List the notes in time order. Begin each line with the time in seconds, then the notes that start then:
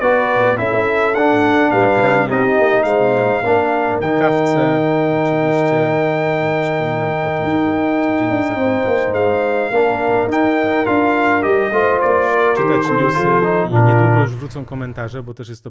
0.00 B3 F#4 B4 D5
0.57 C#4 E4 A4 E5
1.14 D4 F#5
1.70 G3 B4 F5
2.26 C4 D#4 G4 D#5
2.58 A#3
2.82 G#3 C5 F5
3.43 A#3 D4 A#4
4.00 D#3 D#4 G5
7.42 D#4
8.30 D4
8.55 C4 C5
8.87 A#3
9.12 G#3 F5
9.70 A#3 D4 A#4
10.27 D#4 G5
10.85 D4 F4 F5
11.42 G3 G4 D#5
11.71 A3 F4 C5
12.01 A#3 D5
12.30 A#4
12.56 D#3 G4 C5
12.86 C4 A4
12.98 G4
13.13 F3 F4 A4
13.43 D#4
13.68 A#2 D4 F4
13.74 A#4